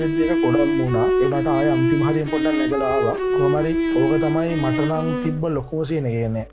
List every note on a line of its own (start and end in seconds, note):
0.00 0.87 E4
0.87 1.32 F#4
1.32 2.21 E4
2.27 2.71 D#4
2.71 3.16 G#4
3.18 3.57 F#4
3.57 4.47 E4
4.48 4.93 D#4
4.93 5.38 B3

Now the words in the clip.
වෙද්දික ගොඩම් වුණා. එවනට ආය අන්තිමහරියෙන් පොඩ්ඩ නැගලාව කොමරි ඕක තමයි මටනං තිබ්බ ලොකෝසියන කියන්නේ.